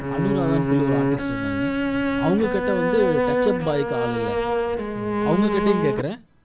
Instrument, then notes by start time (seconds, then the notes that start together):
cello
0.00 C#3
1.18 C#4
2.42 B3
3.59 A#3
4.77 G#3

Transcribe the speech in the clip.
அனுராதான்னு சொல்லி ஒரு ஆர்டிஸ்ட் இருந்தாங்க. அவங்க கிட்ட வந்து டச்சப் பாய்க்கு ஆள் இல்லை. அவங்க கிட்டேயும் கேட்குறேன்.